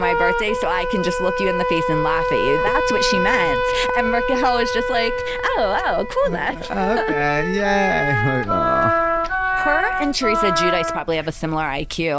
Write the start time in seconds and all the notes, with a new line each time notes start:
0.00 A#4
0.46 B4
6.79 A4
7.63 G#4
8.46 E4
9.28 F#4
10.20 E4